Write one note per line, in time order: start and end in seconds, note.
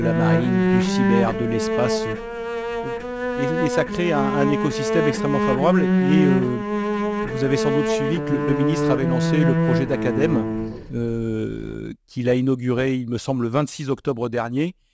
0.00 0.43 E3
0.43 0.85 F#3
0.85 1.27 G3
1.31 2.16 A3
2.16 3.01 A#3
3.01 3.86 B3
3.87 4.71 G#3
4.71 5.14 A3
5.16 5.58 G#3
5.58 6.42 F#3
6.42 7.28 G#3
7.28 8.14 A3
8.15 9.00 D3
9.00 9.85 E3
9.86 10.71 A2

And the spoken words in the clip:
la marine, du cyber, de l'espace. et, ça crée un, écosystème extrêmement favorable. Et vous avez sans doute suivi que le, ministre avait lancé le projet d'Acadème qu'il a inauguré, il me semble, le 26 octobre dernier,